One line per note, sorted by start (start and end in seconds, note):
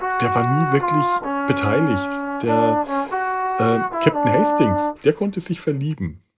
0.00 0.80 F#4
0.80 1.22 F4
1.23 2.46 C#4
2.46 2.86 D4
2.86 3.07 C#4
3.11 3.92 F#4
3.92 4.12 E4
4.12 4.95 D4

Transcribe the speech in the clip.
der war nie wirklich beteiligt. Der äh, Captain Hastings, der konnte sich verlieben.